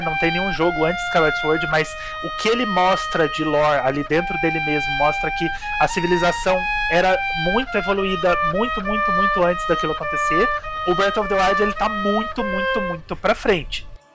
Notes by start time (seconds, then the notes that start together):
0.00 G5
0.59 F5
1.74 D#5
4.11 G5
5.61 G#5
5.88 A#5
6.47 G#5
7.07 G5
7.66 F5
7.96 D#5
8.26 D5
8.53 D#5
8.83 D5
9.42 D#5
10.01 D5
10.62 D#5
11.20 D5
11.75 D#5
12.37 C5